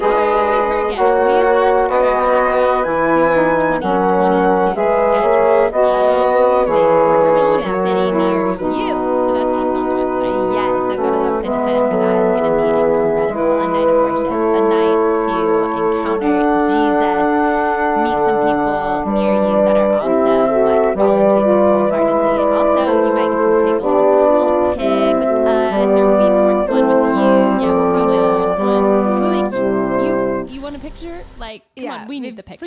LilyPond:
<<
  \new Staff \with { instrumentName = "flute" } { \time 4/4 \tempo 4 = 63 dis''4 fis''4 dis''4 gis''4 | fis''4 e''4 dis''4 cis''4~ | cis''4 b'2. | e''2 b'4 cis''4~ |
cis''4 fis''2. | d''4 e''4 d''4 e''8 d''8 | c''4 d''4 e''4 d''4 | c''4 d''2 c''4 | }
  \new Staff \with { instrumentName = "horn" } { \time 4/4 b'4 cis''4 b'2 | ais'4 b'8 cis''8 dis''8 b'4. | ais'4 fis'2. | b'8 a'8 gis'4 b'4 a'4~ |
a'1 | b'4 g'8 a'8 b'2~ | b'8 a'8 g'8 f'8 e'8 fis'8 g'8 f'8 | e'4 a'4 g'8 f'8 e'4 | }
  \new Staff \with { instrumentName = "saxophone" } { \time 4/4 gis'4 fis'2 e'8 dis'8 | cis'4 gis'4 fis'4 gis'4 | fis'8 e'8 dis'2~ dis'8 cis'8 | b2 e'2~ |
e'4 d'2.~ | d'4 e'8 fis'8 g'8 f'8 e'4~ | e'4 d'4 g8 a8 b4 | c'2 b4 g4 | }
  \new Staff \with { instrumentName = "bassoon" } { \time 4/4 gis4 ais4 b4 e4 | fis4 gis8 ais8 b4 e4 | fis4 b,2 b8 a8 | gis8 fis8 e4 gis4 a4~ |
a4 d'2 d4 | g4 c'4 g4 gis4 | a4 b4 c'4 g4 | a8 g8 f4 g4 c4 | }
>>